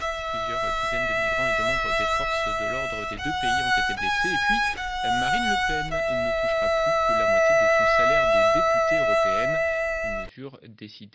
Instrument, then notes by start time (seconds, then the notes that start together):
violin
0.00 E5
3.18 F#5
3.96 G#5
4.76 F#5
5.90 E5